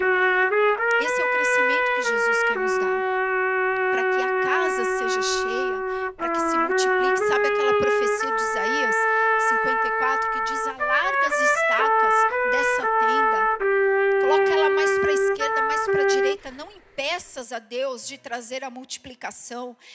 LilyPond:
\new Staff \with { instrumentName = "trumpet" } { \time 4/4 \tempo 4 = 117 fis'4 gis'8 ais'8 b'2 | ais'4 fis'2.~ | fis'1 | e'4 fis'4 gis'2 |
a'1~ | a'4 d''8 cis''8 d''8 e''8 a'4 | b'4 a'4. g'4.~ | g'2 a'4 g'4 | }